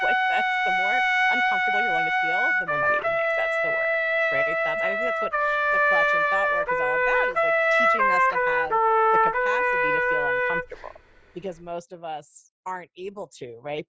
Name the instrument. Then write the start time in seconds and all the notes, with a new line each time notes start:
trumpet
0.00 F#5
2.67 D5
3.03 E5
5.31 D5
6.67 B4
7.35 E5
7.98 C5
8.34 B4
8.70 A4
9.33 B4